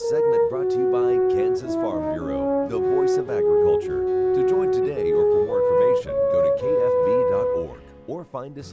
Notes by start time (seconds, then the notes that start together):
0.00 A#4
0.51 F#4
1.64 E4
1.90 D#4
2.18 C#4
2.69 F#4
3.26 G#4
3.82 F#4
4.93 G#4
5.48 B4
6.05 C#5
6.59 B4